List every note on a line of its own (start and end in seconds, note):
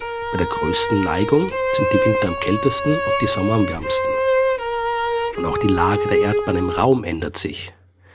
0.00 1.50 A#4
1.50 2.25 C5
2.25 3.77 C#5
3.82 4.57 C5
4.57 5.33 A#4
5.34 6.85 G#4